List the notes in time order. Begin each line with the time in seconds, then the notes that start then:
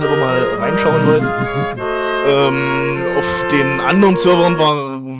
0.00 D#3 G4 A#4 D#5
0.27 F3 G#4
0.55 G3 D#4 A#4
1.16 G#3 F4 G#4 F5
1.44 C#5
1.76 A3 F#4 C5 D#5
2.34 A#3 F4 A#4 C#5
2.94 F3 A4 C5
4.10 A#3 A#4 C#5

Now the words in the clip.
halber mal reinschauen wollten. ähm, auf den anderen Servern war